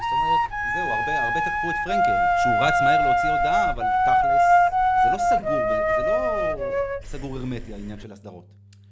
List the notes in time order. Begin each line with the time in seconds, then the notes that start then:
0.00 A#5
0.50 G#5
1.87 F5
3.78 F#5
4.22 F5
4.69 F#5
5.16 F5
5.42 D#5
6.56 C#5